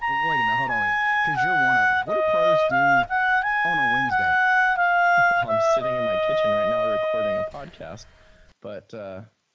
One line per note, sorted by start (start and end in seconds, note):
0.00 0.68 A#5
0.68 1.35 G#5
1.35 2.03 F#5
2.06 2.70 D#5
2.70 3.04 F5
3.09 3.42 F#5
3.42 4.10 G#5
4.10 4.76 F#5
4.76 5.44 F5
5.46 5.80 E5
5.80 7.50 D#5